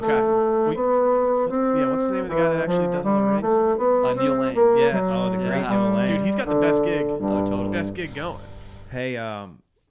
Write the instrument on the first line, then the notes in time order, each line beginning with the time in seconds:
bassoon
0.00 A3
0.74 B3
1.49 C4
2.28 E3
2.65 F3
3.03 G3
3.41 A3
3.77 B3
4.15 C4
4.55 A#3
4.91 F#3
5.67 G3
6.45 D3
7.18 G2